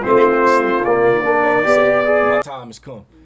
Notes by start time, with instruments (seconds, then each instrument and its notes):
0.00 tuba A3, trombone C4, horn F4, trumpet C5
0.84 tuba A#3, trombone A#3, trumpet D5
1.23 trombone D4, horn A#4
1.63 tuba B3, trombone G4, horn D5
2.04 trombone G#4